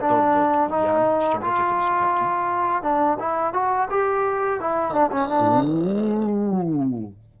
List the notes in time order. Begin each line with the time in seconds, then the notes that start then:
0.00 D4
0.70 D#4
1.41 F4
2.82 D4
3.19 E4
3.53 F#4
3.90 G4
4.60 E4
4.92 D4
5.11 C#4
5.29 D4